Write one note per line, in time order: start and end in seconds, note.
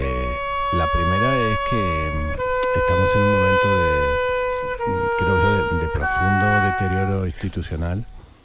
0.00 2.37 C#5
2.37 4.77 B4
4.78 5.98 A#4
5.99 7.19 F#4